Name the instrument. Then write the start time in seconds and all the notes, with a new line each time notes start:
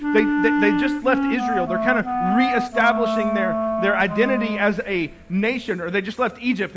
clarinet
0.00 D4
1.02 C#4
1.35 B3
1.65 A3
2.02 B3
2.71 A3
4.05 G#3